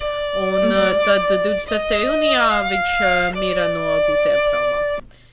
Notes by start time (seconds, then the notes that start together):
0.00 D5
1.67 D#5
2.48 F5
3.34 D5